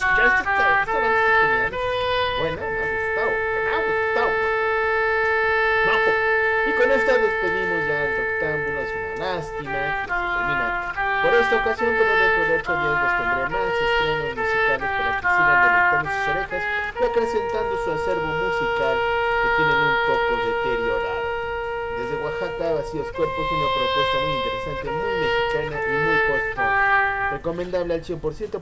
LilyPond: \new Staff \with { instrumentName = "oboe" } { \time 4/4 \tempo 4 = 70 fis'8 g'8 a'4 b'4 a'4~ | a'1~ | a'2.~ a'16 g'8 f'16~ | f'8. g'4 a'4 f'4 ais'16~ |
ais'8. a'8 g'8 f'4 g'8 gis'8 ais'16~ | ais'1~ | ais'2. c''4~ | c''4 ais'4 a'4 g'4 | }